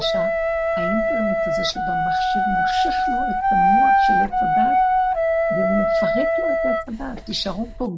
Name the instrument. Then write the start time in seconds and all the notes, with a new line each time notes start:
flute
0.00 E5
1.73 F#5
3.41 G5
4.30 F#5
5.14 E5